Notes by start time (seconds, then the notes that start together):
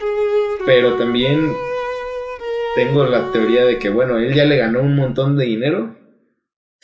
0.00 G#4
0.59 F#4
1.21 B4
2.38 A#4
2.98 F#4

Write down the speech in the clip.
Pero también tengo la teoría de que, bueno, él ya le ganó un montón de dinero.